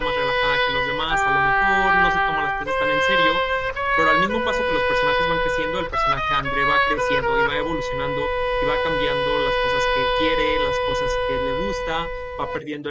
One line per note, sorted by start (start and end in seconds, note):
0.00 1.06 B4
1.09 2.65 G4
2.65 3.73 C5
3.75 4.29 C#5
4.29 5.89 B4
5.92 6.16 E5
6.16 6.43 D#5
6.43 6.96 C#5
6.96 7.22 B4
7.22 7.49 A#4
7.50 12.59 B4